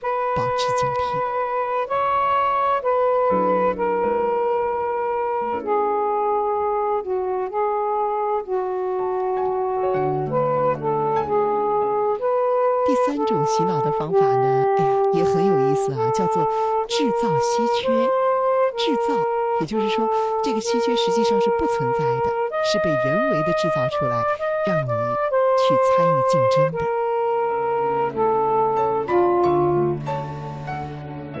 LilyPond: \new Staff \with { instrumentName = "saxophone" } { \time 4/4 \tempo 4 = 64 b'2 cis''4 b'4 | ais'2 gis'4. fis'8 | gis'4 fis'2 b'8 a'8 | gis'4 b'4 a'4 g'4~ |
g'4 a'4 ais'4 c''4 | ais'4 a'4 ais'2 | dis''4. d''8 dis''8 d''8 c''4~ | c''8 ais'4. a'4 f'4 | }